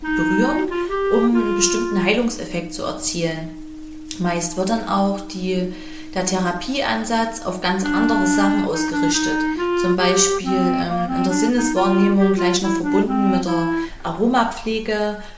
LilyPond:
\new Staff \with { instrumentName = "clarinet" } { \time 4/4 \tempo 4 = 138 dis'4. f'8 g'4 f'4~ | f'4 dis'2.~ | dis'1~ | dis'1~ |
dis'2 d'2 | dis'8 d'8 dis'4 f'4 g'4 | c'4 ais8 c'8 d'8 dis'8 f'4 | g'8 f'8 e'8 d'8 c'4 e'4 | }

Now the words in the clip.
berühren, um einen bestimmten Heilungseffekt zu erzielen. Meist wird dann auch die, der Therapieansatz auf ganz andere Sachen ausgerichtet. Zum Beispiel ähm, in der Sinneswahrnehmung gleich noch verbunden mit der Aromapflege